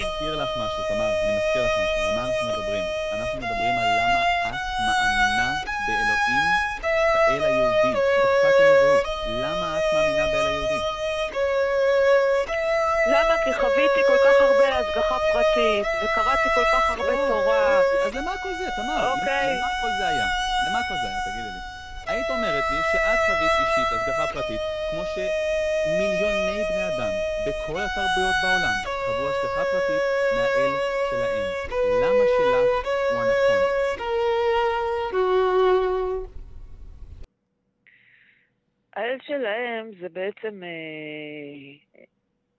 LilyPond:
\new Staff \with { instrumentName = "violin" } { \time 4/4 \tempo 4 = 53 dis''2. f''4 | fis''4 gis''4 e''8 dis''8 cis''4 | dis''2 cis''4 e''4 | cis''4 dis''4 e''4 cis''4 |
fis''2.~ fis''8 e''8~ | e''4. dis''2~ dis''8~ | dis''8 fis''4 cis''2~ cis''8 | b'4 cis''4 ais'4 fis'4 | }